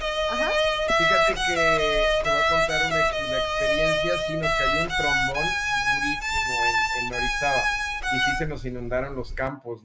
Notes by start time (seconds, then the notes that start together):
0.00 D#5
0.88 E5
1.36 F#5
1.56 E5
1.78 D#5
2.24 E5
2.68 F#5
2.90 E5
3.11 D#5
4.42 E5
4.89 F#5
5.34 G#5
6.21 A5
7.12 G#5
8.02 F#5